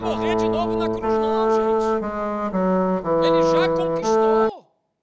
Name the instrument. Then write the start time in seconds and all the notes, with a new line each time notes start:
bassoon
0.00 A2
1.01 A3
2.00 G#3
2.51 F#3
3.02 E3
4.01 A3